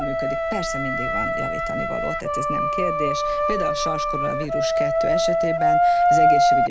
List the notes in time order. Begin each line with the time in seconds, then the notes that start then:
0.00 E5
2.23 D5
4.47 E5
5.58 F5